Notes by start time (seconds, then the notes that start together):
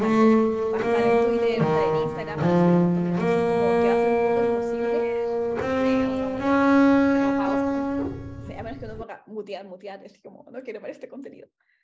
0.00 A3
0.82 A#3
1.60 D#3
2.41 F3
3.18 A#3
5.61 C4
6.39 C#4